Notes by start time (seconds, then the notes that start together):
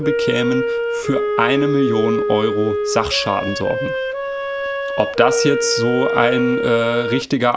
0.00 A#4
1.03 G#4
3.10 C#5
3.62 C5
4.12 C#5
5.15 A#4